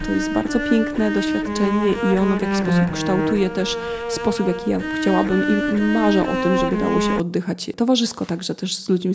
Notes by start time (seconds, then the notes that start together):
0.00 D#4
0.46 D4
0.98 D#4
1.45 G#3
1.93 A#3
2.18 G#3
2.41 G3
2.64 F3
2.89 D#3
3.36 A#3
4.79 D#4
5.28 D4
5.78 D#4
6.24 C4
6.72 G#3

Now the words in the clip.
To jest bardzo piękne doświadczenie i ono w jakiś sposób kształtuje też sposób, w jaki ja chciałabym i marzę o tym, żeby dało się oddychać towarzysko także też z ludźmi